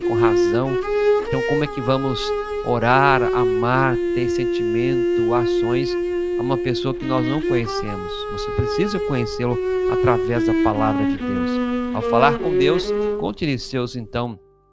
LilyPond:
\new Staff \with { instrumentName = "viola" } { \time 4/4 \tempo 4 = 145 f'4. fis'8 gis'4 ais'4 | gis'2. fis'4~ | fis'4 f'2.~ | f'1~ |
f'4 dis'4 f'8 g'8 gis'4~ | gis'2. fis'4~ | fis'4 e'4 cis'4 b4~ | b4 ais4 fis4 gis4 | }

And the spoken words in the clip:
com razão. Então, como é que vamos orar, amar, ter sentimento, ações a uma pessoa que nós não conhecemos? Você precisa conhecê-lo através da palavra de Deus. Ao falar com Deus, Conte-lhe seus, então,